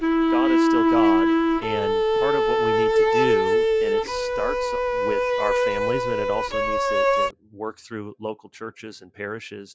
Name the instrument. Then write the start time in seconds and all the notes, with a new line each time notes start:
violin
0.00 E4
1.61 A4
4.07 B4
6.50 C#5